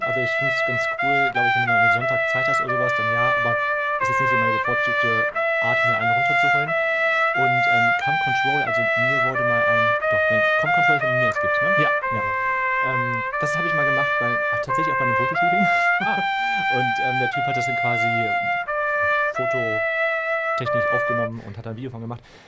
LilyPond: \new Staff \with { instrumentName = "trumpet" } { \time 4/4 \tempo 4 = 90 e''4. f''8 g''8 f''8 e''4 | d''2 c''4 d''4 | e''4 f''4 e''4 f''4 | g''4 e''4 d''4 dis''4 |
f''8 dis''8 d''4 c''2 | d''2 c''4 f''4 | g''2 f''2 | d''4 e''2 d''4 | }